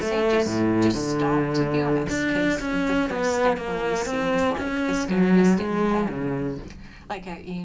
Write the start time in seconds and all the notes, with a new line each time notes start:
0.00 A3
0.46 A2
0.94 D3
2.09 D4
2.60 C#4
3.10 B3
3.57 A#3
4.05 C4
4.58 C#4
5.08 F#3
5.57 G#3
6.08 C#3